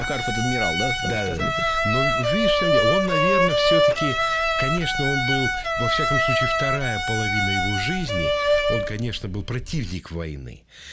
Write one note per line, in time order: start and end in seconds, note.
0.00 1.37 F#5
1.39 2.23 E5
2.23 3.07 D5
3.07 3.49 C#5
3.49 3.91 D5
3.95 4.80 E5
4.80 5.64 F#5
5.64 6.80 E5
6.80 8.06 F#5
8.07 8.92 D5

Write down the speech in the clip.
Макаров– это адмирал, да? да, да. Но видишь, в чем дело? Он, наверное, все-таки, конечно, он был, во всяком случае, вторая половина его жизни, он, конечно, был противник войны.